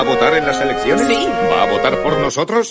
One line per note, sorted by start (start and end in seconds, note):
0.00 0.40 A#3
0.00 0.43 A#4
0.00 0.40 C#5
0.00 0.86 F#5
0.40 0.82 C4
0.40 1.25 G#4
0.40 1.02 D#5
0.84 1.26 C#4
0.84 1.86 F5
1.04 2.07 C#5
1.25 1.68 A#3
1.25 2.08 A#4
1.68 1.88 G#3
1.86 2.08 F#3
1.86 2.28 D#5
2.07 2.29 D#3
2.07 2.20 G#4
2.07 2.27 C5
2.20 2.29 F#4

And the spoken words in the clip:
a votar en las elecciones? Sí. ¿Va a votar por nosotros?